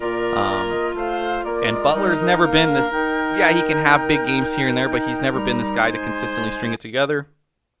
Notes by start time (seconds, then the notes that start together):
0.00 A#2 F4 A#4 D5
0.47 A#3
0.68 D#5
0.94 A3 C5 F5
1.44 A#3 A#4 D5
1.70 G#3
1.92 G3 D#4 D#5
2.18 D#3
2.41 A#3 F5
2.65 D4
2.89 D#3 D#4 G5
4.82 D#4
5.33 G3 A#5
5.80 G#3 C5 G#5